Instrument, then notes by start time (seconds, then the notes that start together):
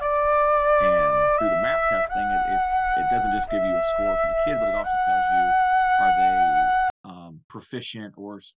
flute
0.00 D5
1.37 E5
2.08 F#5
3.47 E5
4.83 F#5